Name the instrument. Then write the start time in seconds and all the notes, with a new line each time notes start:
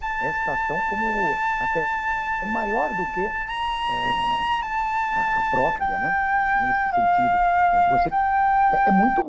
flute
0.01 A5
3.47 A#5
4.62 A5
5.79 G5
6.92 F5
8.10 G5